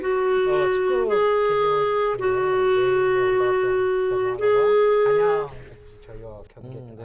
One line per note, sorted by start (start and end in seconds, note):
0.00 1.07 F#4
1.07 2.16 G#4
2.18 4.36 F#4
4.37 5.46 G#4